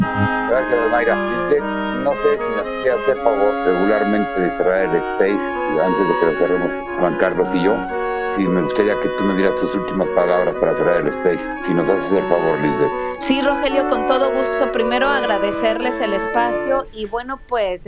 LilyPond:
<<
  \new Staff \with { instrumentName = "flute" } { \time 4/4 \tempo 4 = 114 gis'4 c''4 d''4 dis''4~ | dis''2 f''2~ | f''4 fis''4 gis''4 ais''4 | gis''2 fis''2 |
dis''2. cis''4 | dis''4 gis''2 a''4~ | a''4 gis''4 fis''4 e''4 | d''2 cis''4 d''4 | }
  \new Staff \with { instrumentName = "oboe" } { \time 4/4 dis'4 gis'2 ais'4 | c''8 cis''8 dis''8 c''8 cis''2~ | cis''4 ais'4 cis''2~ | cis''4. b'8 ais'4 cis''4 |
b'2. cis''4 | b'4 gis'4 cis''2~ | cis''4. b'8 a'8 b'8 cis''4 | b'2 a'2 | }
  \new Staff \with { instrumentName = "clarinet" } { \time 4/4 c'4 dis'4 f'4 dis'4 | gis'1~ | gis'4 fis'4 f'4 fis'4~ | fis'4 f'4 cis'4 fis'4~ |
fis'1~ | fis'4. dis'8 f'4 fis'4~ | fis'4 e'4 fis'2~ | fis'4 e'2 f'4 | }
  \new Staff \with { instrumentName = "bassoon" } { \time 4/4 gis,4 gis4 g8 f8 g4 | gis8 ais8 c'8 gis8 cis'2~ | cis'4 dis'4 cis'8 b8 ais8 b8 | cis'4 cis4 fis4 ais4 |
b2. ais4 | b4 c'4 cis'4 fis8 gis8 | a8 b8 cis'4 d'4 ais4 | b8 a8 gis4 a4 d4 | }
>>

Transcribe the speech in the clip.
Gracias Mayra. Lisbeth no sé si nos quisiera hacer favor regularmente de cerrar el space antes de que lo cerremos Juan Carlos y yo Sí, me gustaría que tú nos dieras tus últimas palabras para cerrar el space. Si nos haces el favor, Lisbeth. Sí, Rogelio, con todo gusto. Primero agradecerles el espacio y bueno, pues